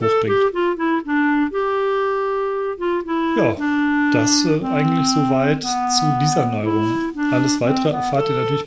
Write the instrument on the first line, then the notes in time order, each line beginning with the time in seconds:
clarinet
0.00 A4
0.26 G4
0.52 F4
0.76 E4
1.04 D4
1.50 G4
2.77 F4
3.04 E4
3.57 D4
4.59 C4
5.60 B3
6.61 E4
7.13 D4
7.62 C4
7.89 B3
8.15 A4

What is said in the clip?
hochbringt. Ja, das äh, eigentlich soweit zu dieser Neuerung. Alles weitere erfahrt ihr natürlich